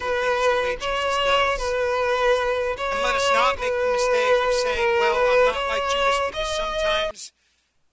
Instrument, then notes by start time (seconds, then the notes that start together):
violin
0.00 B4
0.80 C#5
1.58 B4
2.77 C#5
3.58 B4
4.75 A#4
5.13 B4
5.53 C#5
6.33 D#5